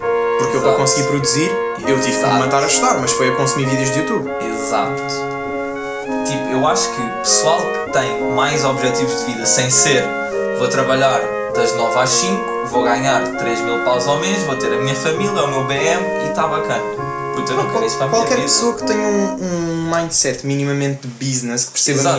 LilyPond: <<
  \new Staff \with { instrumentName = "trumpet" } { \time 4/4 \tempo 4 = 99 cis''4 f''4 cis''4 dis''4 | f''4 cis''4 dis''4 f''4~ | f''4. fis''8 gis''4 cis''4 | dis''4 f''2 fis''4 |
f''4 dis''2 f''4 | cis''4 dis''4 f''4 dis''4~ | dis''4 cis''4 dis''4 c''4 | cis''2. dis''4 | }
  \new Staff \with { instrumentName = "horn" } { \time 4/4 ais'4 c''4 ais'4 gis'4~ | gis'4 ais'4 gis'2~ | gis'2. ais'8. cis''16 | c''8 ais'8 gis'4 ais'4. c''8 |
cis''2 c''2 | ais'4 gis'8 fis'8 f'4 ais'4 | gis'2 ais'4 gis'4~ | gis'1 | }
  \new Staff \with { instrumentName = "trombone" } { \time 4/4 f'2. dis'4 | cis'8 dis'8 f'4 dis'4 cis'4~ | cis'2 dis'4 f'8 fis'8~ | fis'4 f'8 dis'8 cis'4. dis'8 |
f'8 cis'8 ais'4 gis'4 f'4~ | f'4 dis'4 cis'2 | c'4 f'4 dis'2 | f'2. dis'4 | }
  \new Staff \with { instrumentName = "tuba" } { \time 4/4 ais4 a4 ais4 c'4 | cis'8 c'8 ais4 c'4 cis'4 | cis4 cis'4 c'4 ais4 | gis4 cis'8 c'8 ais2 |
gis4 g4 gis4 a4 | ais4 c'4 cis'4 fis4 | gis4 cis4 g4 gis4 | cis2 cis'4 c'4 | }
>>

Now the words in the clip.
Porque eu para Exato. conseguir produzir, eu tive que me Exato. matar a estudar, mas foi a consumir vídeos de YouTube. Exato. Tipo, eu acho que pessoal que tem mais objetivos de vida sem ser vou trabalhar das 9 às 5, vou ganhar 3 mil paus ao mês, vou ter a minha família, o meu BM e está bacana. Puta, eu não quero isso para a minha Qualquer vida. pessoa que tenha um, um mindset minimamente de business, que perceba Exato.